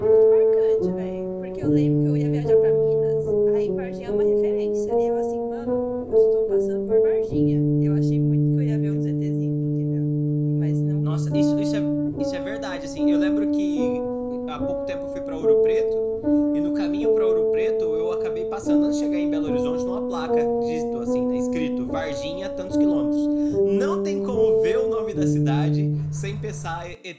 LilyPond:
\new Staff \with { instrumentName = "tuba" } { \time 4/4 \tempo 4 = 74 a4 fis4 d4 a4 | gis8 fis8 gis4 ais4 b8 a8 | g8 a8 d2.~ | d2 d'4 cis'4 |
d'4 b4 cis'4 a4 | d'4 a2 d'4 | b4 ais4 b4 cis'4 | d'4 g4 a4 d4 | }